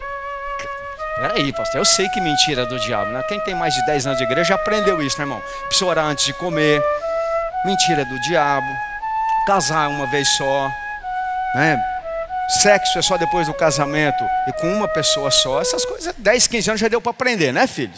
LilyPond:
\new Staff \with { instrumentName = "flute" } { \time 4/4 \tempo 4 = 120 cis''2 dis''4 e''4 | fis''4 dis''2 fis''4 | e''4 dis''4 cis''2~ | cis''4 d''4 e''4 fis''4 |
gis''2 a''4 gis''4~ | gis''2 fis''2 | e''8 fis''4. gis''4 cis''4 | fis''4 dis''2 b'4 | }